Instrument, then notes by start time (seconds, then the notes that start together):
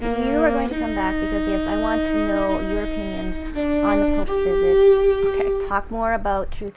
viola
0.00 A#3
0.71 D#4
3.54 D4
4.27 G4